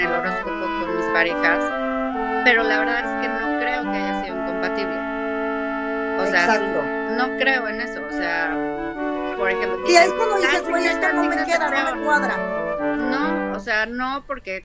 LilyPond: <<
  \new Staff \with { instrumentName = "flute" } { \time 4/4 \tempo 4 = 141 e''4 b'4 c''4 d''4 | e''4 fis''4 g''2 | fis''4 g''4 e''2~ | e''1~ |
e''2. fis''4~ | fis''2. d''4~ | d''4 e''4 fis''4 e''4 | cis''4 d''4. c''8 b'4 | }
  \new Staff \with { instrumentName = "oboe" } { \time 4/4 g'8 a'8 b'4 a'4 g'4~ | g'4 a'4 g'4 a'4~ | a'4 b'4 a'2~ | a'1~ |
a'1~ | a'4. b'8 cis''4 b'4~ | b'4 a'2 gis'4 | a'2 g'8 fis'8 g'4 | }
  \new Staff \with { instrumentName = "clarinet" } { \time 4/4 b4 e'2 d'4 | c'2 d'4 a4 | d'2 cis'2~ | cis'1~ |
cis'2. d'4~ | d'8 e'8 fis'2.~ | fis'4 e'4 d'8 cis'8 b4 | e'4 a4 d'2 | }
  \new Staff \with { instrumentName = "bassoon" } { \time 4/4 e8 fis8 gis4 a4 b4 | c'4 a4 b4 cis'4 | d'4 g4 a2~ | a1~ |
a2. d'4 | d4 d'4 ais4 b4~ | b4 cis'4 d'4 e'4 | a8 g8 fis8 e8 d4 g4 | }
>>